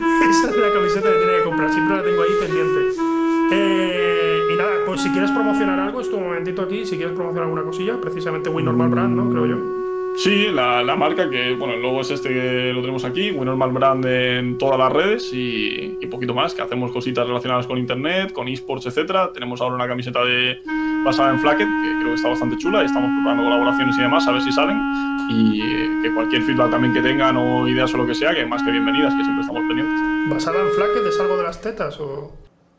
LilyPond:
\new Staff \with { instrumentName = "clarinet" } { \time 4/4 \tempo 4 = 61 e'8 gis'8 a'8 dis'8 gis'8 fis'8 e'4 | gis'4 cis'4 fis'2~ | fis'1~ | fis'1~ |
fis'1~ | fis'4 dis'2 cis'4~ | cis'2 dis'2~ | dis'4 cis'4 dis'4 gis'4 | }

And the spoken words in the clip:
esa es la camiseta que tienes que comprar, siempre la tengo ahí pendiente. Eh, y nada, pues si quieres promocionar algo, es tu momentito aquí. Si quieres promocionar alguna cosilla, precisamente WinNormal Brand, ¿no? Creo yo. Sí, la, la, marca que, bueno, el logo es este que lo tenemos aquí, WinNormal Brand en todas las redes y, y, poquito más, que hacemos cositas relacionadas con internet, con esports, etcétera. Tenemos ahora una camiseta de basada en Flacket, que creo que está bastante chula y estamos preparando colaboraciones y demás, a ver si salen. Y que cualquier feedback también que tengan o ideas o lo que sea, que más que bienvenidas, que siempre estamos pendientes. ¿Basada en Flacket es algo de las tetas o...?